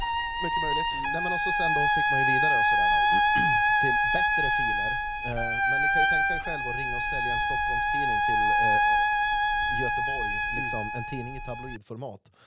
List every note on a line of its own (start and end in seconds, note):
0.00 1.04 A#5
1.04 5.32 G#5
5.35 6.42 G5
6.43 11.76 G#5